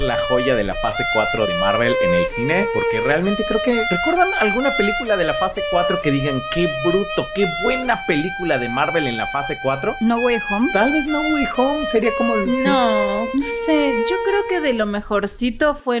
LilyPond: \new Staff \with { instrumentName = "violin" } { \time 4/4 \tempo 4 = 130 d''4. dis''8 f''4 d''4 | c''4 ais'2 dis''4 | f''4 g''4 f''4 dis''4 | d''4 dis''2. |
f''4 g''2.~ | g''2 gis''4 g''4 | f''4 dis''4 cis''4 c''4~ | c''4 ais'2. | }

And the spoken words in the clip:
la joya de la fase 4 de Marvel en el cine, porque realmente creo que recuerdan alguna película de la fase 4 que digan qué bruto, qué buena película de Marvel en la fase 4. No Way Home. Tal vez No Way Home sería como el- No, no sé. Yo creo que de lo mejorcito fue